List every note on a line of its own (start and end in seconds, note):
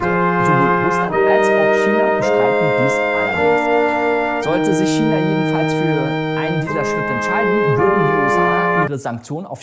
0.00 1.11 F3
0.00 1.09 F4
0.00 1.12 G#4
0.00 1.11 C5
1.09 2.23 G3
1.09 3.31 D#4
1.09 2.19 A#4
1.09 2.21 D#5
2.19 3.34 G#3
2.19 3.31 C5
2.19 4.42 F5
3.34 4.45 A#3
3.34 4.44 D4
3.34 6.67 A#4
4.42 6.66 D#3
4.42 7.76 D#4
4.42 6.64 G5
6.66 7.77 G#3
6.66 8.87 G#4
6.66 7.77 C5
7.76 8.33 G3
7.76 8.87 F4
7.76 8.87 D5
8.33 8.87 F3